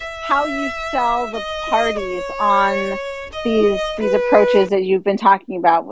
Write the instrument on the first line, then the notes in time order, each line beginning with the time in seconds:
violin
0.00 E5
1.33 D#5
1.97 C#5
3.32 D#5
4.01 B4